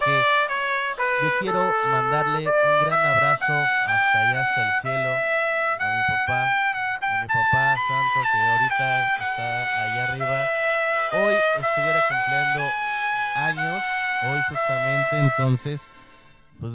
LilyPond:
\new Staff \with { instrumentName = "trumpet" } { \time 4/4 \tempo 4 = 124 d''4 cis''4 b'4 a'4~ | a'4 d''4 e''4 fis''4 | g''4 fis''4 e''2 | fis''4 g''4 fis''8 g''8 a''4 |
b''4 a''4 g''4 fis''4~ | fis''4 e''2 dis''4 | e''4 fis''4 gis''2 | fis''2 e''2 | }